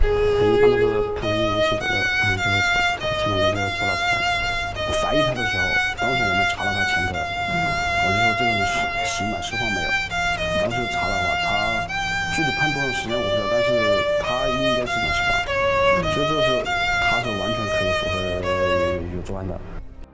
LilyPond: \new Staff \with { instrumentName = "violin" } { \time 4/4 \tempo 4 = 101 gis'2 dis''4 fis''4 | f''4 dis''4 f''2 | dis''4 fis''4 f''4 fis''4 | f''1 |
g''4 f''8 dis''8 f''2 | g''2 d''2 | dis''4 f''4 cis''4 dis''4 | f''4 dis''2 cis''4 | }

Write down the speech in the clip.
他一般都是判个一年刑左右，嗯，就会出来，基本上就坐牢出来。怀疑他的时候，当时我们查了他前科，嗯，我就说这个人是刑满释放没有？当时就查了话，他具体判多长时间我不知道，但是他应该是满十八，嗯，所以这个时候他是完全可以符合有有有作案的。